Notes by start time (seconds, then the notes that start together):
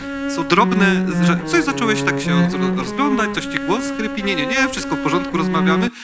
0.00 C#4
0.54 F#3
1.10 F3
1.41 D#3
1.68 C#3
2.24 F3
2.50 F#3
2.85 G#3
3.36 C#4
4.19 C4
4.78 C#4
5.32 F#3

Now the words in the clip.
są drobne, że coś zacząłeś tak się rozglądać, coś ci głos chrypi, nie, nie, nie, wszystko w porządku, rozmawiamy.